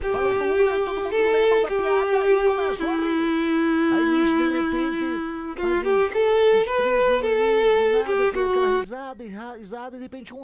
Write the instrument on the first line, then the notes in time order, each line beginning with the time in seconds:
violin
0.02 G4
1.11 A4
1.68 G4
2.79 E4
5.57 F4
5.84 G4
6.13 A4
6.67 B4
7.22 A4
8.06 G4
8.34 F#4